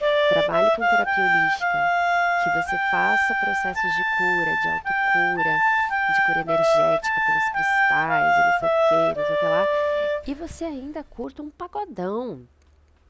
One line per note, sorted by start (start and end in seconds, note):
0.00 0.51 D5
0.51 0.78 E5
0.79 1.04 F5
1.04 1.58 G5
1.59 2.66 F5
2.66 3.74 G5
3.74 4.82 A5
4.84 5.36 G5
5.36 5.89 A5
5.89 6.43 G5
6.46 7.00 E5
7.02 7.53 A5
7.53 8.07 G5
8.07 8.60 F5
8.60 9.14 E5
9.14 10.23 D5